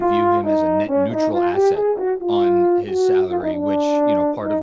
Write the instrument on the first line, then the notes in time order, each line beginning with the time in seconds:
horn
0.00 F4
0.44 D#4
0.87 C#4
1.12 D#4
1.33 F4
1.54 G4
1.74 G#4
1.97 F#4
2.20 F4
2.87 F#4
3.29 F4
3.42 D#4
3.52 D4
4.41 D#4